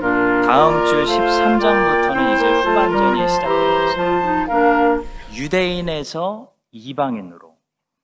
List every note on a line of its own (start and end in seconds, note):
0.00 0.53 A#2
0.00 0.53 D4
0.00 0.53 F4
0.00 0.53 A#4
0.53 1.04 A#3
0.53 2.12 F4
0.53 1.08 A#4
0.53 1.05 D5
1.04 1.57 A3
1.04 1.58 C5
1.04 1.59 F5
1.58 2.13 A#3
1.58 2.11 D5
1.58 2.64 G5
2.12 2.38 C4
2.12 2.62 E4
2.12 2.89 C5
2.38 2.63 A#3
2.62 2.90 A3
2.62 3.41 F4
2.62 2.90 A5
2.89 3.16 G3
2.89 3.16 A#4
2.89 3.17 A#5
3.16 3.42 F3
3.16 4.48 C5
3.16 3.43 A5
3.43 3.96 E3
3.43 3.95 G4
3.43 3.96 A#5
3.95 4.48 F3
3.95 4.21 F4
3.95 4.46 A5
4.22 4.48 D#4
4.46 5.03 A#3
4.46 5.02 D4
4.46 5.00 A#4
4.46 4.99 F5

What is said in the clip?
다음 주 13장부터는 이제 후반전이 시작되면서 유대인에서 이방인으로